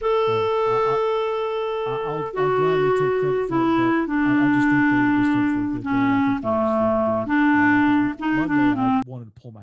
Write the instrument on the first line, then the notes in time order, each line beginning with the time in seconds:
clarinet
0.01 A4
2.33 F#4
3.48 E4
4.06 D4
5.81 C#4
6.42 A3
7.26 D4
8.19 D#4
8.46 D4
8.74 C4